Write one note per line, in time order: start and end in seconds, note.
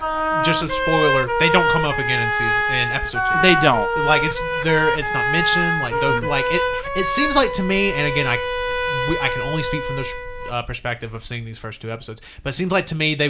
0.00 0.62 D#4
0.68 1.27 C5
1.27 1.88 A#4
1.88 3.12 G#4
3.13 3.72 F#4
3.72 4.34 A#4
4.34 4.65 B4
4.66 4.97 A#4
5.00 5.90 G#4
5.90 6.21 A#4
6.21 6.82 B4
6.82 7.42 C#5
7.42 10.51 B4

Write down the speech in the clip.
just a spoiler, they don't come up again in season in episode two. they don't like it's there. It's not mentioned. Like the like it. It seems like to me, and again, I we, I can only speak from this uh, perspective of seeing these first two episodes, but it seems like to me they